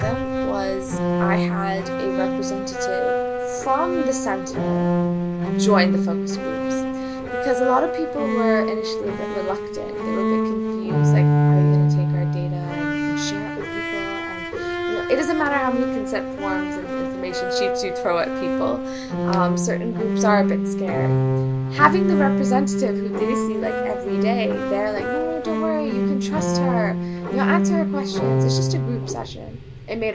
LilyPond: \new Staff \with { instrumentName = "double bass" } { \time 4/4 \tempo 4 = 66 c'4 f4 c'4 b4 | c'4 f4 g4 c'4 | b4 a4 gis4 a4 | d2 d'4 e'4 |
f'4 c'4 d'8 c'8 b4 | c'4 f4 g4 c4 | g4. a8 b8 g8 c'8 b8 | a8 g8 f4 g4 c4 | }